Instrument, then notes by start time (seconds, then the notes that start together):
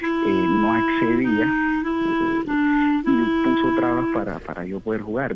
clarinet
0.00 E4
1.22 D#4
1.83 E4
2.45 D4
3.03 E4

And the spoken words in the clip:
eh, no accedía eh, y puso trabas para, para yo poder jugar.